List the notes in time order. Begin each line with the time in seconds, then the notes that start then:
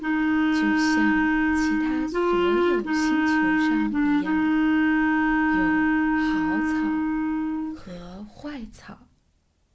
0.00 D#4
2.11 F4
2.83 D#4
3.90 D4
4.23 D#4